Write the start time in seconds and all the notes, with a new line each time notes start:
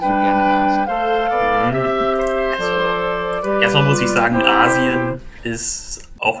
0.00 G3 D4 B4 G5
0.86 A3 A4 C5 F5
1.29 B3 D5
1.71 C4 G4 E5
2.18 C5
2.57 F3 A4 D5
3.42 G3 G4 B4
3.86 F4
4.30 C3 E4 G4 C5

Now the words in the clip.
so gerne in Asien? Hm, Also, erstmal muss ich sagen, Asien ist auch